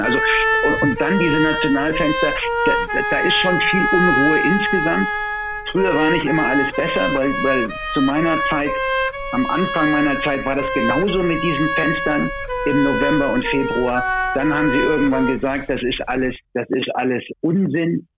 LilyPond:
\new Staff \with { instrumentName = "oboe" } { \time 4/4 \tempo 4 = 125 a'2 ais'2 | c''4 ais'4 gis'2~ | gis'1 | ais'4 gis'4 c''4 cis''4 |
dis''4 cis''4 c''4 cis''4~ | cis''2 c''4 cis''4~ | cis''2 b'2 | ais'4 fis'4 b'4. ais'8 | }